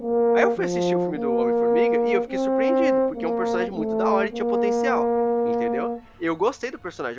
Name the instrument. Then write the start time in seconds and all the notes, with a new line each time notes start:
horn
0.00 A#3
0.57 F3
1.14 A#3
2.27 C4
3.12 A#3
3.74 A3
4.30 A#3